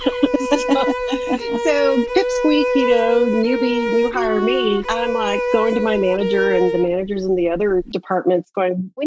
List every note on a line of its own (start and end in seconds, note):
0.00 1.38 B4
1.39 2.08 A#4
2.08 3.44 B4
3.44 4.13 A#4
4.13 4.82 F#4
4.84 6.18 B4
6.18 6.87 A#4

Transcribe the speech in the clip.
so, so pipsqueak, you know, newbie, new hire me. I'm like going to my manager and the managers in the other departments going, we